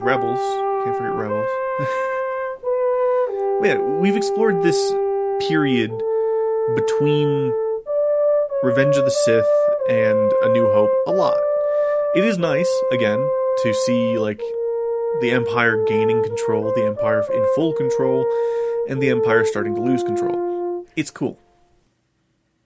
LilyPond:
\new Staff \with { instrumentName = "horn" } { \time 4/4 \tempo 4 = 92 g'2 c''2 | b'4 g'2.~ | g'4 a'2. | d''4 cis''4 d''4 c''4~ |
c''4 d''2 c''4~ | c''2 ais'2 | a'4 ais'8 c''8 d''8 c''8 ais'4~ | ais'4 a'4 f'2 | }